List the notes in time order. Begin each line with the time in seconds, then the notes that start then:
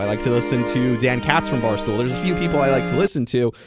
0.00 G#3 D4 F4 A#4
1.02 G3 D#4 A#4 D#5
2.04 F3 D4 G#4 F5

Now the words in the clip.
I like to listen to Dan Katz from Barstool. There's a few people I like to listen to.